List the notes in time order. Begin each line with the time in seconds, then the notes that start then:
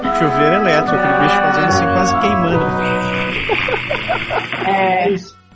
0.00 G#3 B3 E4 E5
0.86 F#3 F#4 D5
1.68 F#2 A#3 C#5
2.12 E4
2.51 B2 F#3 D#4 B4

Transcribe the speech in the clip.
Chuveiro elétrico, aquele bicho fazendo assim, quase queimando. É isso